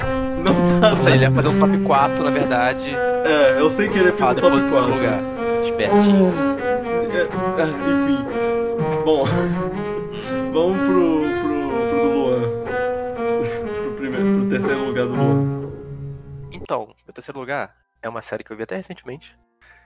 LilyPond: \new Staff \with { instrumentName = "double bass" } { \time 4/4 \tempo 4 = 123 c'4 f4 c4 g4 | c'2 b4 c'4 | gis4 cis'4 c'4 ais4 | gis4 cis'8 b8 ais8 gis8 fis4 |
cis'4 ais4 dis4 f8 fis8 | gis4 c'4 cis'4 f'4 | ais2 b4 ais4 | gis4 g4 gis4 cis4 | }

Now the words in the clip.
não tá. Ou seja, ele ia fazer um top 4, na verdade, É, eu sei que ele fez um top do primeiro 4. lugar. Espertinho. É, ah, enfim. Bom, Hum. vamos pro, pro, pro do Luan. Pro, primeiro, pro terceiro lugar do Luan. Então, meu terceiro lugar é uma série que eu vi até recentemente.